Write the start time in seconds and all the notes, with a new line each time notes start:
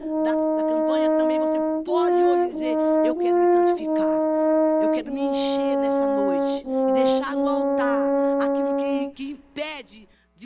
0.00 D#4
1.86 F4
2.52 D#4
3.15 F4
3.76 D#4
5.05 C#4
6.64 C4
7.24 C#4